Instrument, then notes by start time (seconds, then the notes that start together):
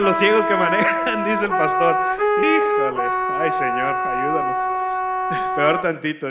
trombone
0.01 E4
1.50 F#4
2.18 G#4
2.95 F#4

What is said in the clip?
los ciegos que manejan, dice el pastor. Híjole, ay Señor, ayúdanos. Peor tantito,